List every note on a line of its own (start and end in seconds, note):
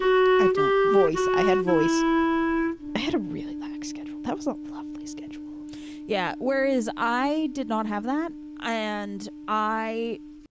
0.00 0.54 F#4
0.54 1.09 G4
1.13 1.64 F#4
1.64 2.74 E4
2.74 10.45 D4